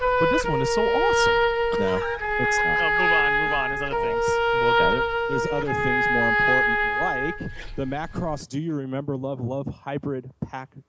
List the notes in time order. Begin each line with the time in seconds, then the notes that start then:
0.00 B4
0.43 A#4
2.20 G#4
3.91 A#4
5.66 G#4